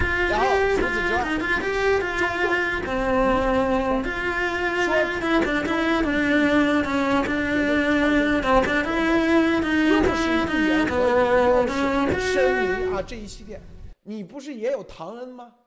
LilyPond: \new Staff \with { instrumentName = "cello" } { \time 4/4 \tempo 4 = 149 f'4 g'4 f'4 dis'8 f'8 | g'4 f'2 c'4~ | c'2 f'2~ | f'4 e'8 d'8 e'4 d'4~ |
d'4 cis'4 d'2~ | d'4 c'8 d'8 e'2 | dis'4 e'4 dis'4 b4~ | b4 cis'4 fis'2 | }